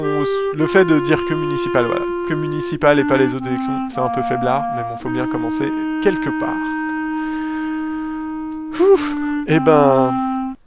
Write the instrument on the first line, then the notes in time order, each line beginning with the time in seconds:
clarinet
0.00 G4
0.57 F4
2.79 D4
3.36 C4
3.90 A#3
5.01 D#4
8.90 D4
9.45 C4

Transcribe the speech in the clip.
le fait de dire que municipal, voilà, que municipal et pas les autres élections, c'est un peu faiblard, mais bon, faut bien commencer quelque part. Ouf, et eh ben,